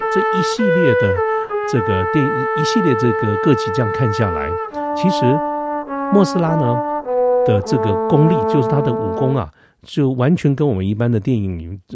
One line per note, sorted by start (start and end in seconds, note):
0.00 0.57 A4
0.58 1.15 B4
1.15 1.45 A4
1.49 1.76 G#4
1.76 4.70 A4
4.71 5.86 D4
5.86 6.45 C#4
6.47 7.03 D4
7.03 7.62 B3
7.65 9.40 A3